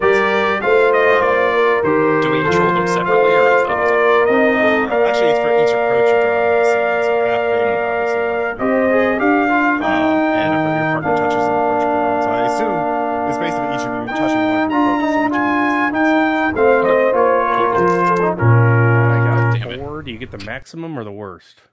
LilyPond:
<<
  \new Staff \with { instrumentName = "trumpet" } { \time 4/4 \tempo 4 = 98 d''4 f''8 dis''8 d''4 c''4~ | c''4 f''4 d''4 dis''4 | f''1~ | f''2 dis''4 f''4 |
g''2 f''2~ | f''2. g''4 | ais''4 gis''4 g''4 f''8 dis''8 | cis''4 c''4 ais'2 | }
  \new Staff \with { instrumentName = "horn" } { \time 4/4 ais'4 c''4. ais'4. | a'8 ais'8 c''4 ais'4. a'8 | d''1~ | d''2 c''4 ais'4~ |
ais'1~ | ais'1~ | ais'2. c''4~ | c''8 ais'4 a'8 f'2 | }
  \new Staff \with { instrumentName = "trombone" } { \time 4/4 g'4 f'2 g'4 | f'2. dis'4 | ais'1~ | ais'2 g'8 gis'8 g'8 f'8 |
dis'2 d'2~ | d'2. dis'4 | f'8 dis'8 f'4 dis'4 c'4 | f'4.~ f'16 dis'16 cis'2 | }
  \new Staff \with { instrumentName = "tuba" } { \time 4/4 g4 a4 ais4 dis4 | f4 a4 ais4 c'4 | ais1~ | ais2 c'4 d'4 |
dis'4 dis4 ais2~ | ais2. dis'4 | d'2 dis'4 a4 | ais4 f4 ais,2 | }
>>